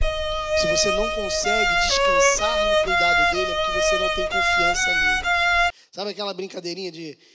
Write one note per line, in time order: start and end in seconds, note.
0.01 1.44 D#5
1.44 1.89 F5
1.89 2.37 C#5
2.38 2.86 D#5
2.86 3.33 F5
3.33 4.29 D#5
4.31 4.74 F5
4.74 5.22 F#5
5.23 5.70 F5